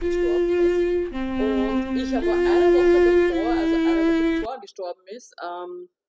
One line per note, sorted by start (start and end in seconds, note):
0.02 1.11 F4
1.11 2.22 C4
2.22 3.32 F4
3.32 4.43 E4